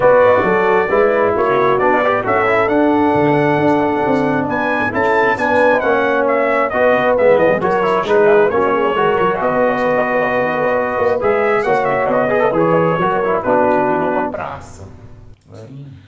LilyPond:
<<
  \new Staff \with { instrumentName = "trumpet" } { \time 4/4 \tempo 4 = 134 d''2. cis''4 | d''4 e''4 fis''2~ | fis''2 gis''4 a''4 | gis''4 fis''4 e''4 dis''4 |
e''8 dis''8 cis''4 b'4 cis''4~ | cis''4 dis''2.~ | dis''4 e''4 fis''8 e''8 dis''4 | cis''2 b'2 | }
  \new Staff \with { instrumentName = "horn" } { \time 4/4 b'4 a'4 b'4 fis'4~ | fis'8 b'8 a'2.~ | a'2 b'4 a'4 | b'4 cis''2 b'4~ |
b'8 gis'8 ais'4 gis'4 fis'8 gis'8 | ais'4 b'2.~ | b'2 cis''4. b'8~ | b'4 ais'4 fis'2 | }
  \new Staff \with { instrumentName = "trombone" } { \time 4/4 fis'2 e'2 | d'8 g'8 fis'8 e'8 d'2~ | d'2. e'4 | d'4 cis'2 fis'4 |
b4 fis'8 e'8 dis'4 cis'4 | fis'1~ | fis'4 gis'4 fis'4. gis'16 a'16 | gis'4 fis'8 e'8 d'2 | }
  \new Staff \with { instrumentName = "tuba" } { \time 4/4 b4 fis4 gis4 ais4 | b4 cis'4 d'4 d4 | d'4 c'4 b4 cis'4 | b4 ais2 b4 |
gis8 e16 gis16 fis4 gis4 ais4 | gis8 fis8 b2.~ | b8 ais8 gis4 ais4 b4 | e4 fis4 b2 | }
>>